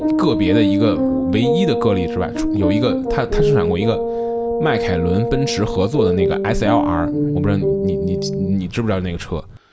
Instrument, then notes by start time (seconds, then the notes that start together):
tuba
0.00 D#4
0.48 D4
0.96 C4
1.41 A#3
2.34 D#4
2.61 D4
2.84 C4
3.05 A#3
3.30 G#3
3.81 A#3
5.92 A3
6.16 G3
6.64 D4
7.11 D3
7.60 G3